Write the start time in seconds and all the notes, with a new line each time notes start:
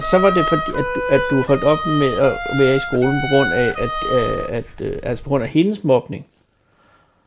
0.00 D#5
0.73 B4
1.47 D#5
2.22 F5
3.01 F#5
3.74 D#5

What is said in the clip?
så var det fordi, at, du- at du holdt op med at være i skolen på grund af, at, øh, at, øh, altså på grund af hendes mobning.